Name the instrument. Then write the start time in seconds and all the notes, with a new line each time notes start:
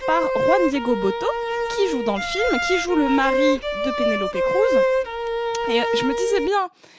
violin
0.00 C5
0.73 A#4
2.15 F5
2.88 A#4
3.22 C5
3.62 D5
4.33 C5
5.04 A#4